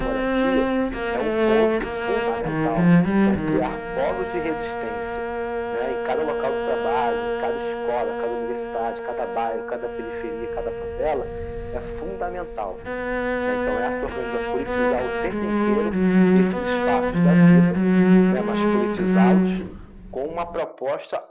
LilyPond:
\new Staff \with { instrumentName = "cello" } { \time 4/4 \tempo 4 = 98 c'4. ais8 a4 ais4 | dis8 f8 g8 dis8 ais2~ | ais1~ | ais1~ |
ais1~ | ais4 b2 ais4 | b8 ais8 gis4 fis4 b4 | f4 fis4 gis4 fis4 | }